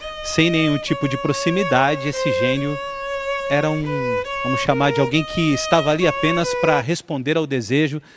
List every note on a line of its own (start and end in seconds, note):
0.00 0.86 D#5
0.86 2.12 C#5
2.12 2.54 C5
2.54 3.83 C#5
3.85 4.24 B4
4.24 4.67 C#5
4.69 5.12 A#4
5.12 5.98 D#5
5.99 6.41 C#5
6.41 6.83 B4